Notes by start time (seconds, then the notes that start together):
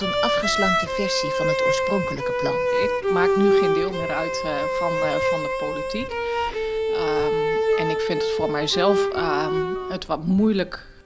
0.00 D5
0.42 E5
0.85 C5
2.18 B4
3.02 G4
3.92 C5
6.08 A#4
6.53 A4
8.70 G4
9.13 F#4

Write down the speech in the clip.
een afgeslankte versie van het oorspronkelijke plan. Ik maak nu geen deel meer uit uh, van, uh, van de politiek. Um, en ik vind het voor mijzelf um, het wat moeilijk